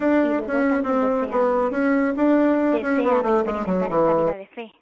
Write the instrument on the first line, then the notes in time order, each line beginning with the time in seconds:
bassoon
0.00 D4
0.47 C#4
0.83 C4
1.31 B3
1.71 C#4
2.16 D4
2.81 C#4
3.03 B3
3.22 A3
3.45 G#3
3.66 F#3
3.89 E3